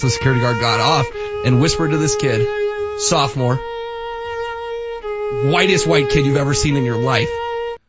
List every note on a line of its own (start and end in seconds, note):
0.00 1.11 A#4
1.12 3.34 G#4
3.37 5.01 A#4
5.01 6.68 G#4
6.69 7.77 A#4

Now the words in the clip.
the security guard got off and whispered to this kid, sophomore, whitest white kid you've ever seen in your life.